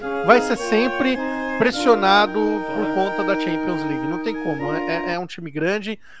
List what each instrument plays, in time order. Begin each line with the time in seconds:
0.00 saxophone C#4, tuba C#4, violin G#4, clarinet F5
0.27 tuba C4, saxophone D#4
0.55 tuba A#3, saxophone F4, violin C#5, clarinet G5
1.13 tuba C4, saxophone D#4, violin C5, clarinet G#5
1.71 tuba D4, saxophone F4, violin A#4, clarinet F5
2.25 tuba D#4, saxophone D#4, clarinet G5
4.33 clarinet G#5
4.56 tuba D4, saxophone F4, clarinet A#5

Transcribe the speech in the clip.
vai ser sempre pressionado claro. por conta da Champions League. Não tem como. É, é, um time grande